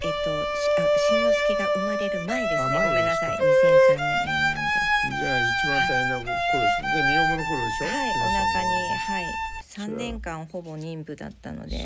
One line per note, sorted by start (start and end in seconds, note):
0.01 2.27 D5
2.28 3.39 E5
3.39 3.96 C5
3.98 4.26 F5
4.26 4.54 G5
4.55 5.10 G#5
5.10 6.23 G5
6.26 6.82 F5
6.82 7.38 G5
7.38 9.61 A5